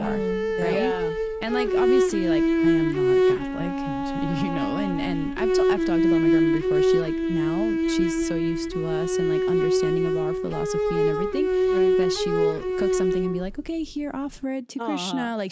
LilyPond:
\new Staff \with { instrumentName = "viola" } { \time 4/4 \tempo 4 = 143 a'2.~ a'8 gis'8 | fis'4 e'2 fis'4 | cis'1~ | cis'8. fis'4 e'2 fis'16~ |
fis'8. e'2.~ e'16~ | e'8. fis'2.~ fis'16~ | fis'4 gis'2 fis'4~ | fis'4 gis'4 fis'2 | }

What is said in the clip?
for. Right. Yeah. And like obviously like I am not a Catholic and you know and and I've t- I've talked about my grandma before she like now she's so used to us and like understanding of our philosophy and everything Right. that she will cook something and be like okay here offer it to Krishna like